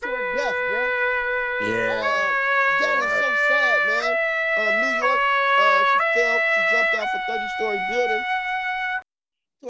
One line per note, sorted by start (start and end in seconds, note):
0.02 2.01 B4
2.01 3.01 C#5
3.01 4.01 D5
4.01 5.01 E5
5.01 5.99 C#5
5.99 6.99 E5
7.00 9.00 F#5